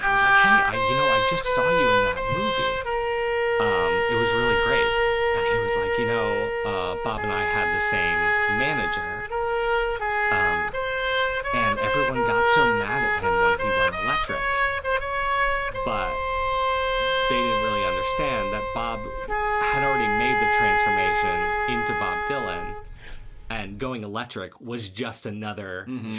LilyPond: \new Staff \with { instrumentName = "oboe" } { \time 4/4 \tempo 4 = 84 g'4 c''4 b'4 c''4 | ais'1~ | ais'2 gis'2~ | gis'4 ais'4 gis'4 c''4 |
cis''8 c''8 ais'4 gis'8 ais'8 c''8 dis''8 | cis''8. c''16 cis''4 c''2~ | c''2. gis'4~ | gis'1 | }